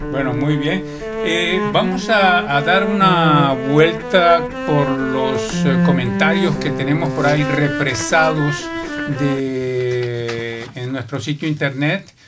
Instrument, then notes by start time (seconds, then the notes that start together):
cello
0.00 D3
0.99 A3
1.48 G#3
1.74 F#3
2.00 G#3
2.50 A3
3.00 E3
3.50 A3
4.01 B3
4.51 C4
4.99 A3
5.52 F3
6.02 G3
6.54 C3
7.38 C4
7.61 D4
7.89 E4
8.12 C4
8.36 F4
8.61 E4
8.87 D4
9.14 C4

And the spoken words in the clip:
Bueno, muy bien. Eh, vamos a, a, dar una vuelta por los eh, comentarios que tenemos por ahí represados de, en nuestro sitio internet.